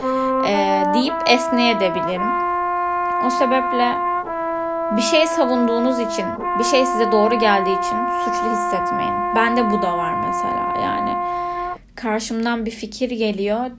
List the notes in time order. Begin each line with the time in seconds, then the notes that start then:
0.00 C4
0.51 D4
1.07 E4
2.15 F4
4.25 E4
6.40 F4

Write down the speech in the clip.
Ee, deyip esneyebilirim. O sebeple bir şey savunduğunuz için, bir şey size doğru geldiği için suçlu hissetmeyin. Bende bu da var mesela. Yani karşımdan bir fikir geliyor.